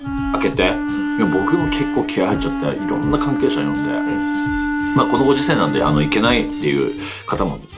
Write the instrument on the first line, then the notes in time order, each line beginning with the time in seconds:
clarinet
0.00 C#4
0.58 D4
2.18 C#4
2.72 D4